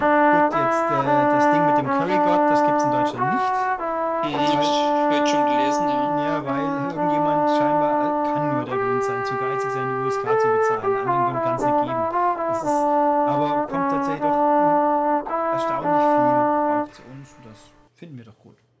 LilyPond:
\new Staff \with { instrumentName = "trombone" } { \time 4/4 \tempo 4 = 114 d'4 e'4 d'4. cis'8 | d'2 fis'4~ fis'16 e'8.~ | e'16 d'2.~ d'8.~ | d'16 cis'4 d'2~ d'8.~ |
d'8 g'2. a'8~ | a'8 g'8 f'8 e'8 d'8 e'8 f'8 e'8 | d'2 cis'4 d'4~ | d'4 e'4 d'2 | }